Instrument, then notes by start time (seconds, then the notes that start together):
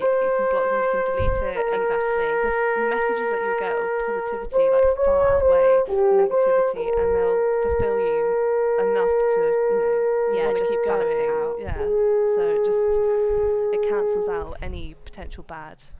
horn
0.00 C5
1.55 A#4
4.52 C5
4.96 C#5
5.40 C5
5.87 G4
6.30 C5
6.76 A#4
11.75 G#4